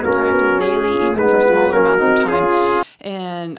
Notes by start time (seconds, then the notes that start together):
0.00 A#3 C#4 F#4 A#4
0.30 B3
0.57 C#4 G#4
0.88 F4
1.15 G#3 B3 D#4 B4
1.44 F4
1.72 A#3 C#4 F#4 A#4
1.98 C4 D#4
2.28 C#4 F4 G#4